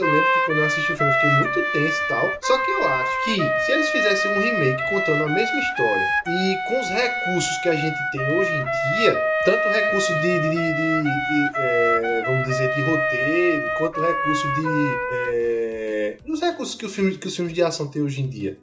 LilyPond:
\new Staff \with { instrumentName = "trumpet" } { \time 4/4 \tempo 4 = 125 c''4 d''4 e''4 d''4~ | d''4 c''2 dis''4~ | dis''2 e''4 fis''4 | gis''4 fis''2.~ |
fis''4 dis''4 e''4 dis''4~ | dis''2 e''4 fis''4 | e''4 fis''8 e''8 dis''2~ | dis''4 cis''4. b'4. | }